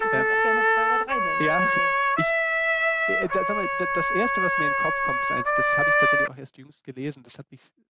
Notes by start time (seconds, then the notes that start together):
0.00 A4
1.09 C#5
2.16 E5
3.30 C#5
5.45 D5